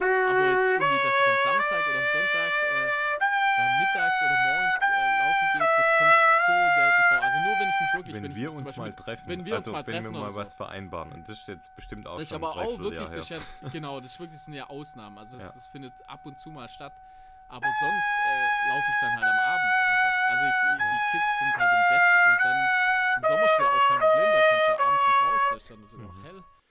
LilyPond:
\new Staff \with { instrumentName = "trumpet" } { \time 4/4 \tempo 4 = 75 fis'4 cis''4 d''2 | g''4 fis''4 g''4 e''4 | f''4 g''4 fis''2~ | fis''1~ |
fis''1~ | fis''2 gis''2 | fis''2 gis''4 f''4 | fis''4 dis''8 cis''8 dis''4 cis''4 | }